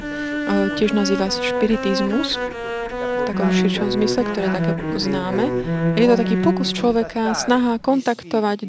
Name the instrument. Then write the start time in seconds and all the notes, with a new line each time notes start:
cello
0.00 D4
0.84 C#4
1.26 B3
1.72 C4
2.10 C#4
2.32 B3
2.51 A#3
2.90 B3
3.32 F#3
3.77 B2
4.17 G#3
4.38 F#3
4.57 E3
4.80 D#3
5.02 C#3
5.23 B2
5.63 E3
6.05 F#3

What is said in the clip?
o, tiež nazýva špiritizmus, v takom širšom zmysle, ktoré je také známe. Je to taký pokus človeka, snaha kontaktovať